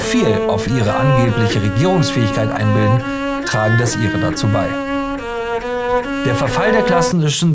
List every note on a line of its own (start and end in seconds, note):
0.01 0.66 A3
0.67 0.87 A#3
0.87 1.28 C4
1.28 1.50 A#3
1.52 2.60 C#4
2.60 3.00 C4
3.00 3.43 C#4
3.43 3.86 F4
3.89 4.32 D#4
4.34 5.18 C#4
5.18 5.61 A#3
5.61 6.04 B3
6.04 6.47 C#4
6.48 7.12 B3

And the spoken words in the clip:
viel auf ihre angebliche Regierungsfähigkeit einbilden, tragen das ihre dazu bei. Der Verfall der klassischen